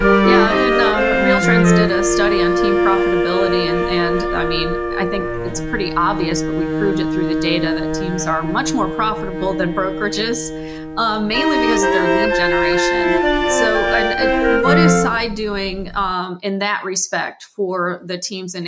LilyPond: <<
  \new Staff \with { instrumentName = "trumpet" } { \time 4/4 \tempo 4 = 127 d''4 dis''4 f''4. dis''8 | d''1~ | d''2.~ d''8 g''8~ | g''1~ |
g''1~ | g''1 | ais''2 a''8 ais''8 a''4~ | a''4 g''2 f''4 | }
  \new Staff \with { instrumentName = "clarinet" } { \time 4/4 ais'8 a'8 g'4 c''4 ais'8 a'8 | ais'1~ | ais'1~ | ais'1~ |
ais'1~ | ais'1 | dis''4 c''16 cis''16 c''2~ c''8 | d''2 c''8 ais'8 a'4 | }
  \new Staff \with { instrumentName = "viola" } { \time 4/4 g'8 f'8 dis'8 d'8 c'4 f'4~ | f'1~ | f'2.~ f'8 dis'8~ | dis'1~ |
dis'1~ | dis'1 | g'2 f'2~ | f'2 e'4 c'4 | }
  \new Staff \with { instrumentName = "cello" } { \time 4/4 g4 c'8 ais8 a8 g8 f4 | ais1~ | ais2. ais,8. dis16~ | dis1~ |
dis1~ | dis1 | dis'4 e'4 f'4. e'8 | d'8 c'8 ais4 c'4 f4 | }
>>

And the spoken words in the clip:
Yeah, and um, RealTrends did a study on team profitability, and and I mean, I think it's pretty obvious, but we proved it through the data that teams are much more profitable than brokerages, um, mainly because of their lead generation. So, and, and what is Side doing um, in that respect for the teams and